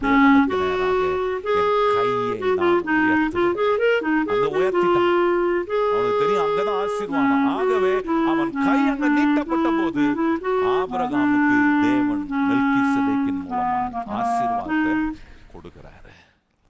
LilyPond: \new Staff \with { instrumentName = "clarinet" } { \time 4/4 \tempo 4 = 127 cis'4 fis'2 gis'4~ | gis'4 fis'8 f'8 dis'4 f'8 gis'8 | ais'8 dis'8 gis'8 fis'8 f'2 | gis'2. cis'4 |
fis'4 e'4 cis'4 d'4 | e'4 d'8 e'8 fis'4 b8 d'8~ | d'2 cis'2~ | cis'8 b4 ais16 gis16 ais4 dis'4 | }